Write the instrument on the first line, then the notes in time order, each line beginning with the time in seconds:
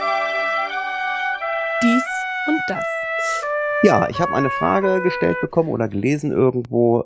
trumpet
0.00 E5
0.69 F#5
1.40 E5
2.05 F#5
2.74 E5
3.41 D5
4.14 C#5
4.81 B4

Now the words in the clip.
Dies und das. Ja, ich habe eine Frage gestellt bekommen oder gelesen irgendwo.